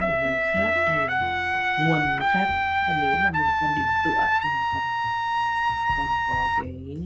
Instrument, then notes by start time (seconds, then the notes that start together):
trumpet
0.00 E5
1.08 F#5
2.20 G5
3.33 A5
4.40 A#5